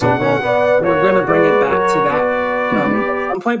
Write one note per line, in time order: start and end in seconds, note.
0.00 0.42 B2
0.00 0.20 D4
0.00 0.19 B4
0.00 0.83 F#5
0.19 0.41 C#4
0.19 0.40 C#5
0.41 0.83 B3
0.41 0.84 B3
0.41 0.81 D5
0.81 1.26 A#3
0.81 2.92 F#4
0.81 1.23 C#5
0.81 1.25 C#5
1.26 1.69 G#3
1.26 1.68 B4
1.26 1.68 D5
1.68 2.09 F#3
1.68 2.08 A#4
1.68 2.11 C#5
2.08 3.35 B3
2.08 3.34 B4
2.08 3.35 D5
2.92 3.34 G4